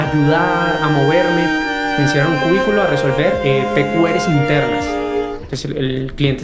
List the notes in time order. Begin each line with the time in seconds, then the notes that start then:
0.00 D#3 D#4 A#4 G5
1.08 D#4
1.64 D4
2.17 C4 C5
2.69 A#3
3.22 G#3 F5
4.31 A#3 D4 A#4
4.85 G#4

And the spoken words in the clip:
ayudar, a moverme, me encierran en un cubículo a resolver eh, PQRs internas. Entonces el, cliente